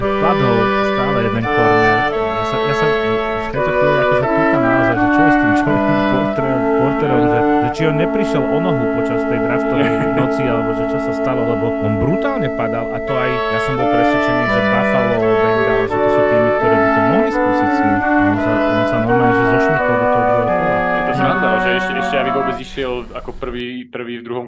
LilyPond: <<
  \new Staff \with { instrumentName = "flute" } { \time 4/4 \tempo 4 = 85 d''2 fis''4 e''4~ | e''4 d''4 e''4 fis''4 | e''2 fis''4 e''4~ | e''1~ |
e''2.~ e''8 f''8 | e''2~ e''8 d''4 e''8~ | e''8 fis''4. e''4 fis''8 e''8 | d''2 cis''2 | }
  \new Staff \with { instrumentName = "oboe" } { \time 4/4 b'2 d''4 cis''4~ | cis''4 b'4 a'8 g'8 fis'4 | b'4 a'2.~ | a'1~ |
a'2~ a'8 cis''4 d''8~ | d''4. cis''4 a'4.~ | a'4. fis'8 b'4 fis'4~ | fis'4 gis'4 fis'4. e'8 | }
  \new Staff \with { instrumentName = "clarinet" } { \time 4/4 g'2 a'2~ | a'4 fis'4 e'4 d'4~ | d'4 cis'4 d'4 cis'4~ | cis'1~ |
cis'2~ cis'8 a'4.~ | a'8 b'4 a'8 g'8 fis'4 cis'8~ | cis'8 d'2~ d'8 cis'4 | b2. ais4 | }
  \new Staff \with { instrumentName = "bassoon" } { \time 4/4 g2 d4 a4~ | a4 b4 cis'4 d'4 | g4 a4 d4 a4~ | a1~ |
a2.~ a8 d'8~ | d'8 g4 a4 d4 a8~ | a8 b8 cis'8 d'8 gis4 ais4 | b4 f4 fis2 | }
>>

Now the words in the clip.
padol stále jeden corner. Ja sa, ja sa v tejto chvíli akože pýtam naozaj, že čo je s tým Joeym Porterom, Porterom Mm. že, že či on neprišiel o nohu počas tej draftovej noci, alebo že čo sa stalo, lebo on brutálne padal a to aj, ja som bol presvedčený, že Buffalo, Bengal, že to sú týmy, ktoré by to mohli skúsiť s ním a on sa, on sa normálne, že zošmykol do toho druhého kola. Je to sranda, no, že ešte, ešte aby vôbec išiel ako prvý, prvý v druhom